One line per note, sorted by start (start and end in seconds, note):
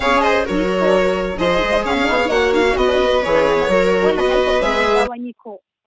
0.00 0.46 C#3
0.00 0.45 G#4
0.00 0.23 C#5
0.00 0.20 F5
0.20 0.45 C5
0.20 0.44 D#5
0.45 1.38 F#3
0.45 1.37 F#4
0.45 1.37 A#4
0.45 1.38 C#5
1.37 1.61 F3
1.37 2.30 G#4
1.37 1.84 C5
1.37 1.84 D#5
1.63 1.84 G#3
1.84 2.07 C#4
1.84 2.76 C#5
1.84 2.29 F5
2.08 2.29 B3
2.29 2.75 A#3
2.29 3.23 F#4
2.29 2.52 F#5
2.54 2.77 F5
2.76 3.22 B3
2.76 3.71 B4
2.76 3.22 D#5
3.22 3.67 E3
3.22 3.70 G#4
3.22 4.15 C#5
3.67 4.14 F#3
3.67 4.62 F#4
3.67 4.15 A#4
4.15 4.61 B3
4.15 5.07 B4
4.15 4.61 D#5
4.61 5.07 G#3
4.61 5.07 G#4
4.61 5.07 E5